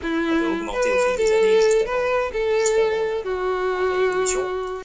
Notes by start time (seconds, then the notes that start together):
0.02 E4
0.72 B4
1.17 A4
1.85 B4
2.32 A4
3.23 F#4